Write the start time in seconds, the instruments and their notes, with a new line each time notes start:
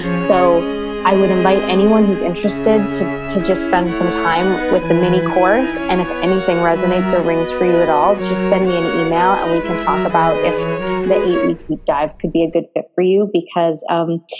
0.00 cello F3, viola C#4, violin G#4 C#5
0.24 cello C#3
0.49 cello G#3, violin D#5
0.97 viola C4
2.42 cello C#3, viola C#4, violin E5
3.39 cello C#4, viola E4
3.85 cello A3, violin C#5 F#5
4.34 cello B3, viola D#4, violin B4
4.81 cello E3, viola E4, violin G#5
5.30 cello E4
5.52 cello D#4
5.74 cello C#4, violin C#5
6.05 cello B3
6.22 viola F#4, violin F#5
6.29 cello A#3
6.72 cello F#3, violin B4 E5
6.98 violin A#4
7.21 cello B3, violin B4 D#5
8.13 cello F#3, violin A#4 C#5
8.64 cello A#3, violin C#5 F#5
9.11 cello B3, violin B4 D#5
9.38 cello D#4
9.61 cello G#3, viola E4, violin E5
9.85 cello F#3, viola F#4, violin A#4
10.09 cello E3, viola G#4, violin B4 D#5
10.33 cello D#3
10.56 cello E3, violin C#5
10.79 cello F#3, viola F#4, violin A#4
11.05 cello G#3, violin G#4 B4
11.29 cello A#3, viola E4, violin C#5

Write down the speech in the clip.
So I would invite anyone who's interested to, to just spend some time with the mini course. And if anything resonates or rings for you at all, just send me an email and we can talk about if the eight week deep dive could be a good fit for you because um,